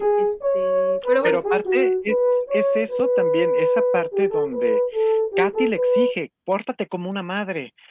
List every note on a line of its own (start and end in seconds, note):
0.00 0.39 G#4
0.41 1.02 C#5
1.03 1.21 B4
1.21 1.42 A#4
1.44 1.64 G#4
1.65 2.06 F#4
2.08 2.47 B4
2.47 2.88 C#5
2.89 4.12 B4
4.12 4.30 G4
4.30 4.51 A4
4.52 4.92 B4
4.92 5.31 A4
5.31 5.52 G4
5.53 5.74 A4
5.75 6.15 B4